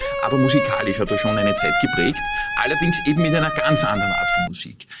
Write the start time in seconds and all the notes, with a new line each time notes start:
0.00 C#5
1.07 D#5
1.58 F5
1.84 F#5
2.13 G#5
3.16 D#5
3.95 F5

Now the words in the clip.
Aber musikalisch hat er schon eine Zeit geprägt. Allerdings eben mit einer ganz anderen Art von Musik.